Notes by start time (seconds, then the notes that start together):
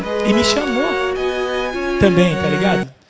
0.00 G#3 G#4 B4 D#5
0.31 E5
0.57 A#3 F#4 C#5 F#5
1.14 B3 D#5 G#5
1.71 C#4 F4 C#5
2.30 F#3 A#4 F#5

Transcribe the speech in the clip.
E me chamou também, tá ligado?